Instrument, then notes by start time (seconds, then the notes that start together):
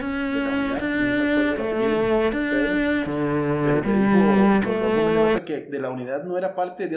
cello
0.00 C#4
0.79 D4
1.56 A3
2.32 D4
3.06 D3
3.85 G3
4.64 A3